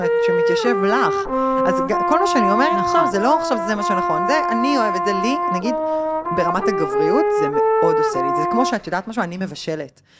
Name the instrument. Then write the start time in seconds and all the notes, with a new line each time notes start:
trombone
0.00 A#4
0.63 G4
1.28 C4
1.90 F4
3.13 E4
3.76 F4
5.63 D#4
6.24 F4
6.60 G4
6.91 G#4
7.52 A4
8.13 F4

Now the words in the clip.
אומרת, שמתיישב לך. אז כל מה שאני אומרת נכון. עכשיו, זה לא עכשיו זה מה שנכון, זה, אני אוהבת, זה לי, נגיד, ברמת הגבריות, זה מאוד עושה לי. זה כמו שאת יודעת משהו, אני מבשלת,